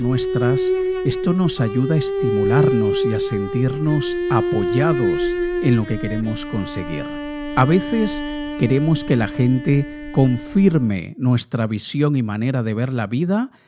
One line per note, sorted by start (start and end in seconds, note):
0.00 1.55 F#4
1.55 3.87 G4
3.87 5.82 F4
5.82 6.21 D#4
6.24 10.89 D4